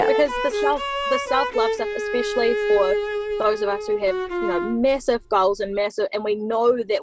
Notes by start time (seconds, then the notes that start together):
0.00 A4
0.27 B4
0.51 G#4
0.77 C#5
1.27 B4
1.53 A4
1.77 G#4
4.06 F#4
4.29 F4